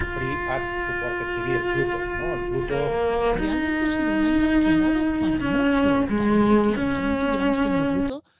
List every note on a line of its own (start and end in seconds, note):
0.00 2.69 F4
2.70 3.37 A#3
3.37 5.40 D#4
5.40 6.07 C#4
6.09 6.76 G#3
6.76 8.10 C#4